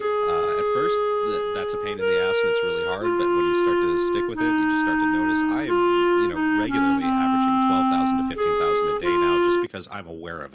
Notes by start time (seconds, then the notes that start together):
0.00 G#4
1.98 A#4
3.01 F4
4.33 D#4
5.66 F4
6.32 D#4
6.67 C#4
6.99 C4
8.35 G#4
9.02 F4